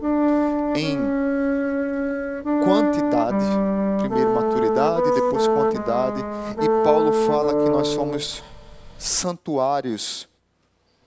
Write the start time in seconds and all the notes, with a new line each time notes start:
0.00 D4
0.80 C#4
2.44 D4
3.29 G3
4.09 A3
4.93 B3
5.33 A3
5.72 G#3
6.56 A3
7.38 D3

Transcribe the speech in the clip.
em quantidade, primeiro maturidade, depois quantidade, e Paulo fala que nós somos santuários,